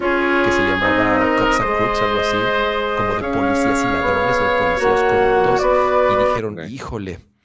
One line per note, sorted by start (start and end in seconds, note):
0.00 0.79 C#4
0.00 0.77 F4
0.00 1.19 G#4
0.00 0.80 C#5
0.80 1.60 C4
0.80 1.59 D#4
0.80 3.20 D#5
1.19 1.59 A#4
1.59 3.20 G#3
1.59 4.77 G#4
1.59 3.20 C5
3.20 4.00 C#4
3.20 5.62 C#5
3.20 4.81 F5
4.01 4.79 B3
4.77 5.59 A#3
4.77 6.37 F#4
4.77 5.58 F#5
5.58 6.39 B3
5.58 6.39 B4
5.58 6.38 D5